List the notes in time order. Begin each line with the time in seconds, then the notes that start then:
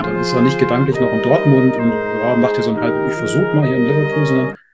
0.00 F3 F4 G#4 C5
0.88 G3 D#4 A#4 D#5
1.79 G#3 C5
2.26 G#4
2.72 D#3 G4 A#4
3.16 F3 G#4
3.61 G3 A#4 D#5
4.09 C#4